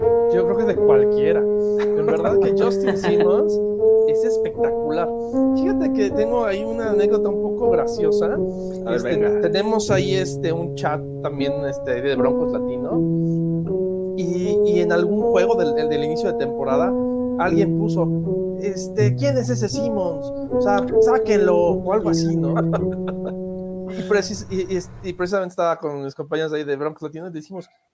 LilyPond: \new Staff \with { instrumentName = "tuba" } { \time 4/4 \tempo 4 = 79 ais4 gis2 g4 | gis4 a4 ais4 c'4 | cis'4 gis4 ais8 gis8 fis4 | gis4 cis2 cis'4 |
b4 e4 fis4 gis4 | ais2 b4 e4 | fis4 b,4 cis'4 b8 a8 | gis8 fis8 e4 fis2 | }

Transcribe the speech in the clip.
Yo creo que de cualquiera. En verdad que Justin Simmons es espectacular. Fíjate que tengo ahí una anécdota un poco graciosa. Ver, este, tenemos ahí este, un chat también este, de Broncos Latino. Y, en algún juego del, inicio de temporada, alguien puso, este, ¿quién es ese Simmons? O sea, sáquenlo o algo así, ¿no? y, y, precisamente estaba con mis compañeros ahí de Broncos Latino y decimos,